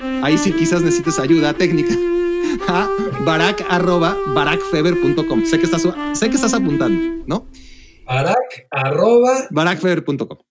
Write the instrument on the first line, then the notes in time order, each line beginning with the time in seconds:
viola
0.00 C4
0.26 D4
0.49 E4
0.77 F4
1.05 G4
1.27 E4
1.56 F4
2.59 G4
3.12 G#4
3.62 G4
4.91 F4
5.16 E4
5.94 D4
6.21 C4
6.70 E4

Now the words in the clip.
Ahí sí quizás necesites ayuda técnica a barack arroba barakfeber.com. Sé que estás, sé que estás apuntando, ¿no? Barack arroba barakfeber.com.